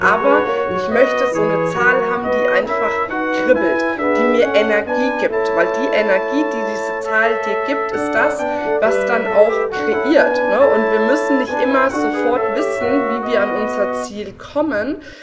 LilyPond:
<<
  \new Staff \with { instrumentName = "trumpet" } { \time 4/4 \tempo 4 = 136 cis''2 dis''4 cis''4~ | cis''4 dis''4 e''4 fis''4 | gis''4 e''4 fis''4 gis''4 | a''1 |
e''2 fis''4 g''8 fis''8 | e''2 fis''4 gis''4 | a''2 gis''4 fis''4 | e''2 dis''2 | }
  \new Staff \with { instrumentName = "horn" } { \time 4/4 ais'8 b'8 cis''4. b'4. | ais'4 b'4 ais'4 b'4~ | b'4 gis'4 a'4 b'4 | cis''1~ |
cis''2 d''2~ | d''4 cis''8 b'8 a'4 b'4 | cis''2 b'4 a'8 b'8 | cis''2 b'2 | }
  \new Staff \with { instrumentName = "trombone" } { \time 4/4 fis'2. gis'4 | fis'2 e'4 fis'4 | e'4 b4 cis'4 d'4 | e'1 |
a'2. d'4 | b'4 a'8 g'8 fis'8 e'8 d'4 | e'2 d'8 e'8 fis'8 gis'8 | a'8 g'8 fis'2. | }
  \new Staff \with { instrumentName = "tuba" } { \time 4/4 fis8 gis8 ais8 fis8 b4 e4 | fis4 b4 cis'4 dis'4 | e'4 d'4 cis'4 b4 | a1~ |
a2 d'8 cis'8 b8 a8 | g4 a4 d'8 cis'8 b4 | a2 b8 cis'8 d'4 | a4 ais4 b2 | }
>>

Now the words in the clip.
Aber ich möchte so eine Zahl haben, die einfach kribbelt, die mir Energie gibt, weil die Energie, die diese Zahl dir gibt, ist das, was dann auch kreiert. Ne? Und wir müssen nicht immer sofort wissen, wie wir an unser Ziel kommen,